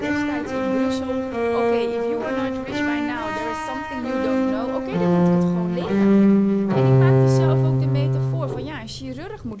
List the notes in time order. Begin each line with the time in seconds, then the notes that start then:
0.00 D4
0.45 C4
1.32 A#3
2.23 C4
2.71 D4
3.14 D#4
4.03 C4
4.93 F3
5.87 G3
6.71 C3